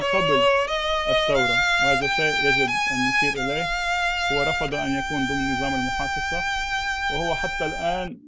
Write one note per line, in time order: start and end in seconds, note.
0.00 0.67 C#5
0.67 1.34 D#5
1.34 2.01 F5
2.01 2.68 G5
2.68 3.35 G#5
3.36 4.70 F5
4.71 8.08 G5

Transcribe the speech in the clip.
قبل الثورة وهذا شيء يجب أن نشير إليه. هو رفض أن يكون ضمن نظام المحاصصة وهو حتى الآن